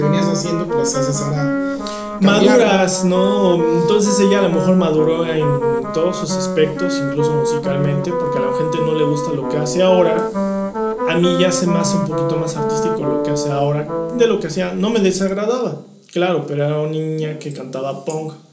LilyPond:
\new Staff \with { instrumentName = "bassoon" } { \time 4/4 \tempo 4 = 134 g4 gis8 ais8 c'8 gis8 cis'4 | gis4 cis4 fis4 b4 | ais4 b4 fis4 b,4 | b8 ais8 gis4 fis4 cis'4 |
ais4 fis4 b2~ | b4 b,4 a4 g4 | a8 b8 c'4 g4 e4 | a4 d2 e4 | }